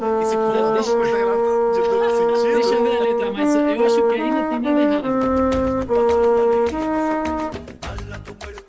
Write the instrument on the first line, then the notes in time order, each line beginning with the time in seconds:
bassoon
0.00 A3
0.84 A#3
3.35 D4
3.76 A#3
4.17 D#4
4.63 D4
5.02 C4
5.87 A#3
6.70 D#4